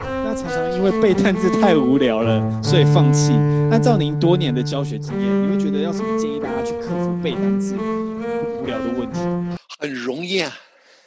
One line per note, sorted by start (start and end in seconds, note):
0.03 0.45 C4
0.45 0.89 B3
0.89 1.11 A3
1.12 1.34 G3
1.34 2.22 A3
2.22 2.65 A2
2.65 5.09 D3
5.10 5.98 G3
5.98 6.43 A3
6.47 6.87 A#3
6.87 7.31 F3
7.33 7.77 G3
7.77 8.20 A3
8.20 8.64 A#3
8.67 9.12 C4
9.12 9.56 F3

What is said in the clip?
那常常因为背单字太无聊了，所以放弃。按照您多年的教学经验，你会觉得要怎么建议大家去克服背单字无聊的问题？很容易啊，